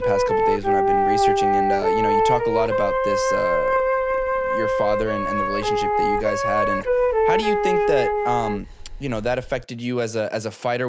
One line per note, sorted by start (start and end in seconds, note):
0.00 0.28 B4
0.28 0.57 A4
0.63 1.81 G4
1.81 2.38 A4
2.38 2.68 A#4
2.69 5.05 C5
5.05 5.62 C#5
5.62 6.21 G#4
6.23 6.82 C#5
6.85 7.12 B4
7.12 7.41 A4
7.41 8.60 G#4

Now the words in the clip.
past couple days when I've been researching, and uh, you know, you talk a lot about this, uh, your father and, and the relationship that you guys had, and how do you think that um, you know that affected you as a as a fighter?